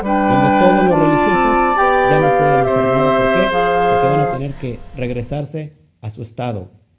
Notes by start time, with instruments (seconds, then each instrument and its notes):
0.00 bassoon G3, clarinet D4, oboe B4
0.07 flute G5
0.87 bassoon D4, clarinet F4, oboe D5, flute A5
1.31 bassoon C4
1.74 bassoon B3, clarinet G4, flute G5
2.21 flute F5
2.64 bassoon C4, oboe C5, flute E5
3.50 bassoon F3, clarinet G#4, flute F5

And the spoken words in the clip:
donde todos los religiosos ya no pueden hacer nada. ¿Por qué? Porque van a tener que regresarse a su estado,